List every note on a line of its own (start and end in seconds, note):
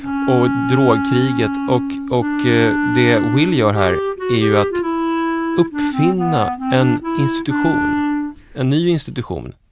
0.00 2.18 C#4
2.18 3.71 D4
3.72 4.16 G4
4.17 4.39 F#4
4.39 4.71 G4
4.71 4.82 F4
4.82 5.69 E4
5.70 5.91 D4
5.91 6.13 C4
6.16 6.57 B3
6.57 6.76 C4
6.76 6.98 D4
7.01 7.45 E4
7.45 8.33 D4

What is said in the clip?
och drogkriget och, och eh, det Will gör här är ju att uppfinna en institution, en ny institution